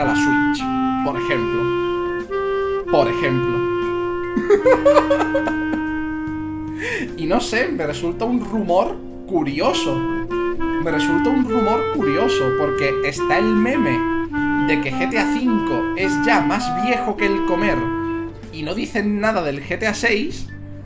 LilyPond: \new Staff \with { instrumentName = "clarinet" } { \time 4/4 \tempo 4 = 105 d'4 c'4 f'2 | g'4 f'2. | dis'1 | f'1~ |
f'4 e'4 f'8 e'8 d'4 | a'4 g'2 f'4 | e'4 d'4 c'8 d'8 e'4 | d'4 b4 e'2 | }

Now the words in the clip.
a la Switch. Por ejemplo. Por ejemplo. y no sé, me resulta un rumor curioso. Me resulta un rumor curioso porque está el meme de que GTA V es ya más viejo que el comer y no dicen nada del GTA VI